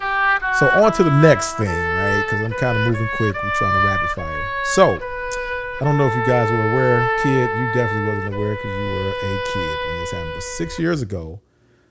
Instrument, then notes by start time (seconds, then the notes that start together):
oboe
0.00 G4
0.41 F#4
0.81 E4
1.65 A4
2.50 B4
2.92 C#5
3.33 D5
4.17 C#5
5.00 B4
5.83 A4
8.31 B4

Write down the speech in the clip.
so on to the next thing, right? Because I'm kind of moving quick. We're trying to rapid fire. So I don't know if you guys were aware, kid. You definitely wasn't aware because you were a kid when this happened. But six years ago,